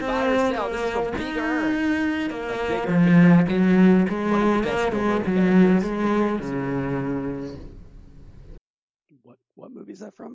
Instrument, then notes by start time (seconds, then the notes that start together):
cello
0.00 C4
0.54 A#3
1.18 D#4
2.30 A#3
2.87 F3
3.48 F#3
4.08 G#3
4.63 A#3
4.92 G#3
5.26 F#3
5.81 G#3
6.39 C#3